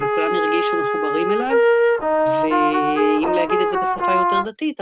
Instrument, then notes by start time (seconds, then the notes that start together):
trombone
0.00 G#4
1.49 A#4
2.01 D#4
2.50 F4
2.73 F#4
2.95 G#4
3.25 D#4
3.48 G#4
3.73 F#4
3.98 F4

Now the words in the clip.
וכולם הרגישו מחוברים אליו, ואם להגיד את זה בשפה יותר דתית,